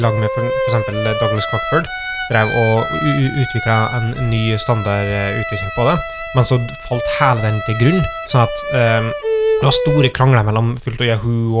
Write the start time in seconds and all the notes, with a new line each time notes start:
0.00 C5
0.92 D5
1.36 E5
1.85 F#5
2.30 G5
2.76 E5
3.21 F#5
4.15 E5
6.92 D5
7.36 E5
8.30 D5
9.22 A4
9.66 B4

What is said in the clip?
lag med eksempel Douglas Crockford drev og utvikla en ny standardutvisning på det, men så falt hele den til grunn, sånn at um, det var store krangler mellom Fullt og Yahoo